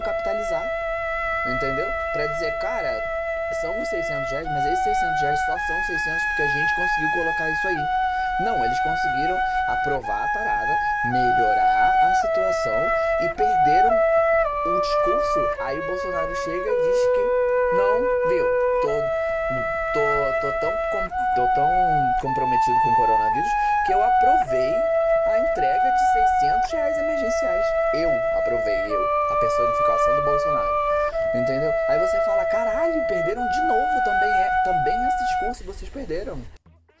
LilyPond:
\new Staff \with { instrumentName = "flute" } { \time 4/4 \tempo 4 = 54 e''1 | fis''4 gis''2 fis''4~ | fis''4 gis''4 fis''4 e''4 | fis''8 e''8 d''4 cis''4 b'4~ |
b'4 e''2 fis''4 | a''4 gis''8 fis''8 e''4 fis''4 | e''2 d''2 | e''2 fis''2 | }